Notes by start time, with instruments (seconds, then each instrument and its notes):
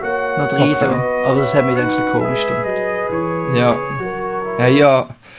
0.00 tuba A#3, trombone F#4, horn C#5, trumpet F#5
0.87 tuba B3, horn B4, trumpet D#5
1.35 tuba C#4, trumpet E5
1.75 tuba D#4, trumpet F#5
2.20 tuba G#3, trombone G#4, trumpet E5
2.64 tuba F#3, trumpet D#5
3.09 tuba E3, trumpet C#5
3.53 tuba C#3
3.98 tuba F#3, trombone F#4, horn A#4
4.44 trombone E4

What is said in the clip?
noch drin. Okay. Aber das hat mir dann ein bisschen komisch gedunkt. Ja. Hey, ja.